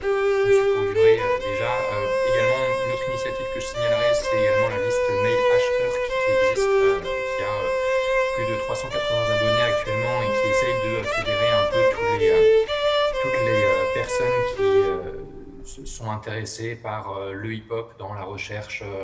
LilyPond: \new Staff \with { instrumentName = "violin" } { \time 4/4 \tempo 4 = 128 g'2 a'8 b'8 c''4~ | c''1 | d''4 c''4 b'2~ | b'4 c''4 g'4 c''4~ |
c''2. d''4~ | d''4 c''2~ c''8 d''16 e''16 | d''4 c''8 ais'8 a'4 d''4 | c''2 b'4 g'4 | }